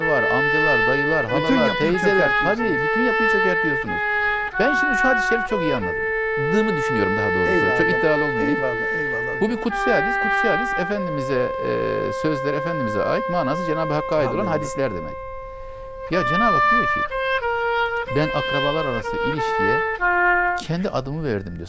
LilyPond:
\new Staff \with { instrumentName = "oboe" } { \time 4/4 \tempo 4 = 93 a'2 b'4 gis'4 | a'2 gis'4 fis'4~ | fis'8 b'8 a'2.~ | a'2. g'4~ |
g'4 c''2.~ | c''1~ | c''4 d''4. c''8 ais'4 | c''4. ais'8 a'4 f'4 | }